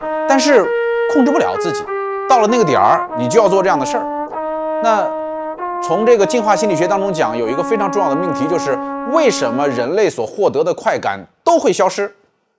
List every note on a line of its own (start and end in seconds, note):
0.01 0.62 D#4
0.62 1.54 A#4
1.54 1.85 G#4
1.87 2.47 G4
2.47 3.09 F4
3.09 3.68 D#4
3.68 4.30 D4
4.34 5.57 D#4
5.57 6.19 F4
6.19 7.42 D#4
7.42 9.87 C#4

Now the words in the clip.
但是控制不了自己，到了那个点儿，你就要做这样的事儿。那从这个进化心理学当中讲，有一个非常重要的命题，就是为什么人类所获得的快感都会消失？